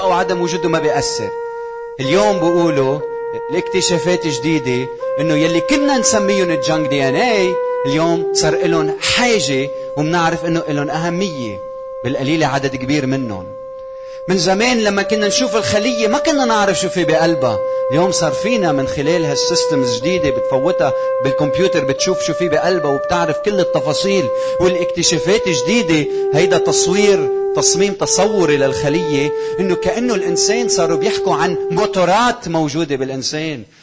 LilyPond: \new Staff \with { instrumentName = "horn" } { \time 4/4 \tempo 4 = 60 ais'2 c''4 ais'4~ | ais'4 c''2 b'4 | g'4 c''2.~ | c''2. d''4~ |
d''4 c''2 b'4 | c''2 d''4. c''8~ | c''4 b'4 g'2 | a'2 g'2 | }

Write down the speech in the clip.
أو عدم وجوده ما بيأثر. اليوم بيقولوا الاكتشافات جديدة إنه يلي كنا نسميهم ال junk DNA اليوم صار لهم حاجة وبنعرف إنه لهم أهمية. بالقليلة عدد كبير منهم. من زمان لما كنا نشوف الخلية ما كنا نعرف شو في بقلبها. اليوم صار فينا من خلال هال systems جديدة بتفوتها بالكمبيوتر بتشوف شو في بقلبها وبتعرف كل التفاصيل. والاكتشافات جديدة هيدا تصوير تصميم تصوري للخلية إنه كأنه الإنسان صاروا بيحكوا عن موتورات موجودة بالإنسان